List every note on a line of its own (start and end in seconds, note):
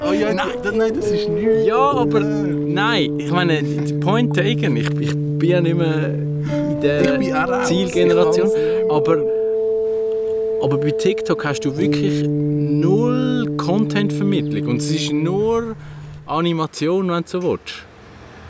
0.00 0.23 D4
0.23 0.47 C#4
0.47 0.70 B3
0.70 0.94 A3
0.99 1.42 G#3
1.42 1.90 A3
1.92 6.48 D3
6.48 6.96 D4
6.97 7.44 C4
7.44 7.92 B3
7.92 11.76 A3
11.78 15.38 D3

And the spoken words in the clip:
alle. Oh, ja, Nein. Die, nein, das ist nichts. ja, aber nein, ich meine, point taken, ich, ich bin ja nicht mehr in der Ich bin auch raus. Zielgeneration, aber, aber bei TikTok hast du wirklich null Content-Vermittlung und es ist nur Animation, wenn du so willst.